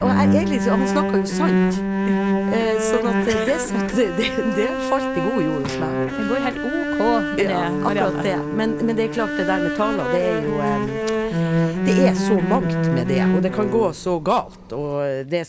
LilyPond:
\new Staff \with { instrumentName = "cello" } { \time 4/4 \tempo 4 = 138 g,4 g2 fis4 | g2 a4 g8 a8 | b8 g8 c'2.~ | c'4 c4 cis'4 d'4~ |
d'4 d2.~ | d4 d'4. cis'8 b8 a8 | gis4 a4 e4 fis4 | g8 fis8 e4 fis4 b,4 | }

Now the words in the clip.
Og jeg, egentlig, han snakka jo sant. Eh, sånn at eh, det, satt, det, det falt i god jord hos meg. Det går helt OK med det, Marianne. det. Men, men det er klart, det der med taler, det er jo um, Det er så mangt med det, og det kan gå så galt, og det er